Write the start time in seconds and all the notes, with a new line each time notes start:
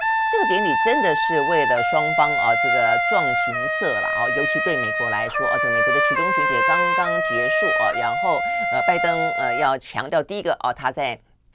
0.00 A5
1.76 F5
3.52 D#5
5.33 D5
6.15 C5
7.04 D#5
7.93 F5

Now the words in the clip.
这个典礼真的是为了双方啊这个壮行色了啊，尤其对美国来说啊，这个美国的其中选举刚刚结束啊，然后呃拜登呃要强调第一个啊，他在